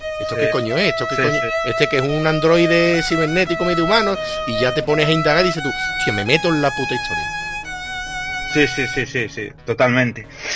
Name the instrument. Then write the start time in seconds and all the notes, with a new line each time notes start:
violin
0.00 D#5
0.68 E5
2.08 D#5
2.93 F#5
3.10 E5
3.27 F#5
3.46 E5
4.14 D#5
4.88 E5
5.56 F#5
6.25 G#5
7.64 F#5